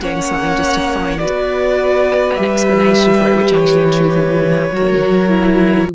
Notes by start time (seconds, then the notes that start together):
0.00 A#3 C#4 C#5 F#5
1.18 B3 F#4 B4 D5
2.35 G3 G4 E5
3.51 E3 C#5
4.71 F#3 F#4 A#4
5.28 E4